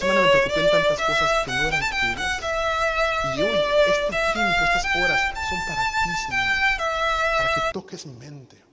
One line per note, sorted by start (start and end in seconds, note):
0.00 0.48 C#5
0.48 0.97 D5
0.98 1.46 E5
1.48 1.71 F#5
1.71 1.81 G5
1.81 1.91 A5
1.91 2.15 G5
2.17 2.41 F#5
2.41 3.37 E5
3.37 4.09 D5
4.12 4.35 E5
4.35 4.83 F5
4.83 5.31 G5
5.35 6.30 A5
6.30 6.78 G5
6.78 7.72 E5